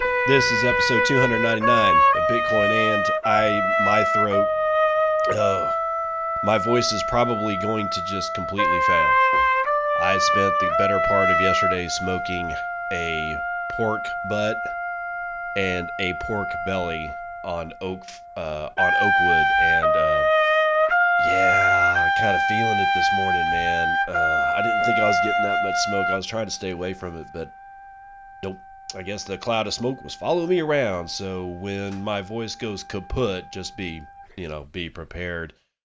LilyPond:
\new Staff \with { instrumentName = "trumpet" } { \time 4/4 \tempo 4 = 56 b'4. cis''8 dis''4 e''4 | dis''4 e''2. | c''4 d''4 e''4 f''4~ | f''1~ |
f''4. g''4 dis''4 f''8~ | f''8 g''2 f''4.~ | f''8 g''2.~ g''8~ | g''1 | }